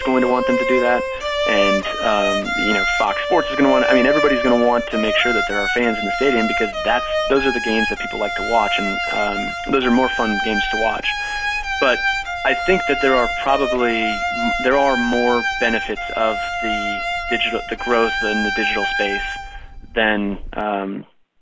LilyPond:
\new Staff \with { instrumentName = "violin" } { \time 4/4 \tempo 4 = 98 c''2 d''4 dis''4 | f''4 d''2. | dis''8 f''8 fis''8 f''4. dis''4 | gis''4 f''2. |
g''2 gis''4 g''4 | f''2 dis''8 f''4. | g''2 f''2~ | f''4 g''2. | }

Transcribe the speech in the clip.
going to want them to do that, and um, you know Fox Sports is going to want. I mean, everybody's going to want to make sure that there are fans in the stadium because that's those are the games that people like to watch, and um, those are more fun games to watch. But I think that there are probably there are more benefits of the digital the growth in the digital space than um,